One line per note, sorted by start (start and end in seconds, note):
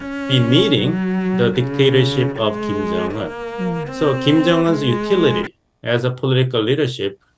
0.00 0.77 C#4
0.77 1.54 F#3
1.57 2.35 C#3
2.38 3.11 G#3
3.11 3.87 A#3
3.87 4.65 C4
4.66 5.44 G#3